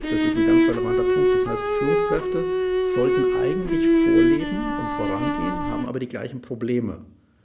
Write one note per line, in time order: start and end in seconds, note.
0.03 0.35 D#4
0.35 0.72 E4
0.74 1.45 F#4
1.45 2.19 G#4
2.19 3.65 F#4
3.68 4.39 E4
4.39 5.85 D4